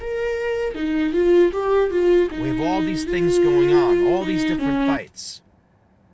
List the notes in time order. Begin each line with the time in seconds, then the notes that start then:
0.00 A#4
0.75 D#4
1.13 F4
1.52 G4
1.90 F4
2.30 D#4
3.06 F4
4.21 D#4
4.59 C#4